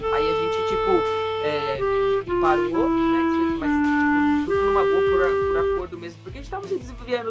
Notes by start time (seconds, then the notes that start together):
0.00 A4
1.77 G4
2.26 F4
2.70 E4
3.59 D4
4.47 G4